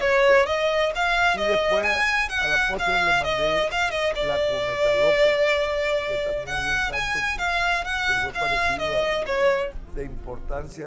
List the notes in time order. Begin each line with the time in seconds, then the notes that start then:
0.00 C#5
0.46 D#5
0.95 F5
1.37 D#5
1.83 G#5
2.29 F#5
2.79 F5
3.23 D#5
3.71 F5
3.90 D#5
4.15 D5
6.46 F#5
6.92 G#5
7.38 F5
7.84 F#5
8.34 F5
8.78 D#5
9.26 C#5